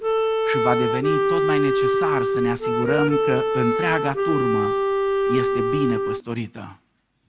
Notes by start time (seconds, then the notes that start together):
0.00 A4
1.01 G4
2.59 A4
2.84 A#4
3.09 A4
4.14 G4